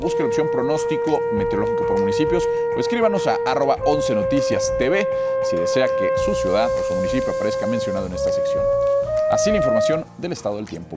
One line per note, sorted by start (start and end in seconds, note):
0.00 3.79 A#4
3.79 8.08 C5
8.12 9.06 C#5
9.06 10.01 D#5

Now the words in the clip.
Busque la opción pronóstico meteorológico por municipios o escríbanos a arroba 11 Noticias TV si desea que su ciudad o su municipio aparezca mencionado en esta sección. Así la información del estado del tiempo.